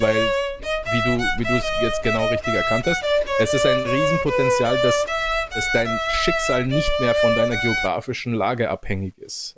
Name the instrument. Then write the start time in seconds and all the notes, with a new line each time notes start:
violin
0.00 C#5
0.62 D#5
0.85 E5
1.18 F#5
1.44 E5
1.61 D#5
2.04 E5
2.18 D#5
2.43 E5
2.83 F#5
3.02 D5
3.26 C#5
3.45 D5
3.85 C#5
4.26 B4
4.65 D5
5.07 E5
5.51 F#5
5.84 E5
6.70 D5
7.51 F#5